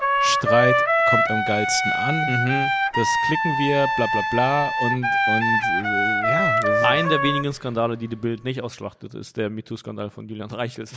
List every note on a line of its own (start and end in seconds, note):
0.00 0.41 C#5
0.45 0.86 D5
0.86 1.26 E5
1.26 2.48 F#5
2.48 2.89 G5
2.93 3.33 A#5
3.33 4.98 A5
5.02 5.41 G5
5.41 5.61 A5
5.61 5.82 G5
5.83 6.22 F#5
6.22 6.63 E5
6.63 7.04 D5
7.04 7.45 C#5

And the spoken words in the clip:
Streit kommt am geilsten an. Mhm. Das klicken wir, bla bla bla und und äh, ja. Ein der wenigen Skandale, die die Bild nicht ausschlachtet, ist der MeToo-Skandal von Julian Reichelt,